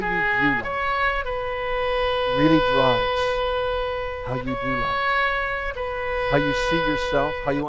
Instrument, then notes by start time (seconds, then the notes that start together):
oboe
0.00 G#4
0.63 C#5
1.24 B4
4.46 C#5
5.75 B4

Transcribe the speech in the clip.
you view life really drives how you do life. How you see yourself, how you